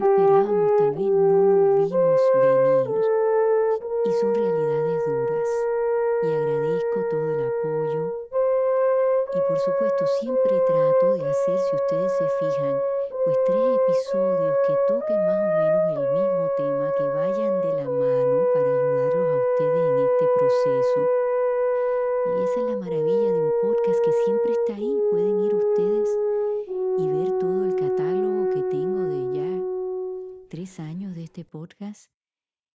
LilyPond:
\new Staff \with { instrumentName = "horn" } { \time 4/4 \tempo 4 = 63 g'8 gis'8 g'4 c''4 a'4 | ais'1~ | ais'8. c''4 cis''4 c''4 cis''16~ | cis''4.~ cis''16 c''4 cis''4 dis''16~ |
dis''8. cis''2 b'4~ b'16~ | b'1 | ais'2 gis'2 | fis'1 | }